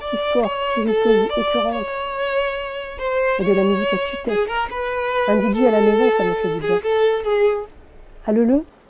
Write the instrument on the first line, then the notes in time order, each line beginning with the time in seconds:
violin
0.00 D5
0.43 C#5
0.87 A4
1.29 D5
1.71 C#5
2.98 C5
3.40 C#5
4.28 G#4
4.47 A#4
4.70 B4
5.53 A4
6.61 G#4
6.82 A4
7.23 G#4